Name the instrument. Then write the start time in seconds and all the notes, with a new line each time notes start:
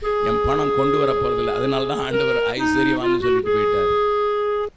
clarinet
0.02 G#4
2.10 A#4
2.56 D#4
3.00 F4
3.20 F#4
3.43 G#4